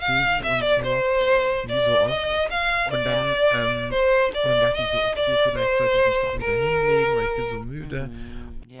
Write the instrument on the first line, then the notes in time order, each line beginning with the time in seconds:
violin
0.00 F5
0.43 E5
0.61 D5
0.83 C5
1.68 D5
2.07 D#5
2.50 F5
2.90 D5
3.90 C5
4.34 D5
4.74 D#5
5.15 D5
5.55 C5
6.40 A#4